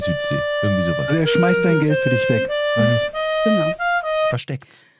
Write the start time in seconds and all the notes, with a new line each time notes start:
0.00 D5
1.23 A#4
1.88 C5
2.48 D5
3.12 D#5
3.78 F5
4.02 D#5